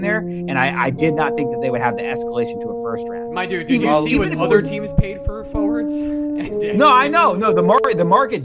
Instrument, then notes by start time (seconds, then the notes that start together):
tuba
0.00 F3
0.97 A#3
3.72 D#3
4.61 C#4
5.52 D4
6.47 G#3
7.40 A3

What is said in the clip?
there, and I, I did not think that they would have the escalation to a first round. My dude, did Even- you see what other were- teams paid for forwards? No, I know. No, the market the market